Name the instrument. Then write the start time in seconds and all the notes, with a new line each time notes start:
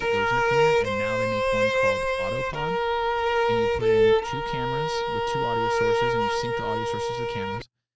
violin
0.00 A#4
0.84 C5
2.53 A#4
3.80 A4
4.22 A#4